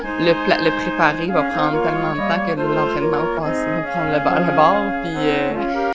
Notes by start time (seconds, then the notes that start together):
0.00 G#3 D#4 C5 G#5
1.27 C#4 G#4 F5
1.49 C4 D#4
1.71 A#3 F4 C#5
1.93 G#3
2.14 G3 A#3 D#5
2.36 C#5
2.55 A3 F4 C5
2.99 A#3 A#4 C#5
3.40 C4 D#4 G#4 D#5
3.80 C#4 F5
4.27 F3
4.67 C#3
5.10 C4 D#4 F#5
5.52 C#4 F4 F5
5.73 G4 A#4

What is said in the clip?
le, pla- le préparer va prendre tellement de temps que l'entraînement va, passer, va prendre le, le bord, puis euh, Ouais.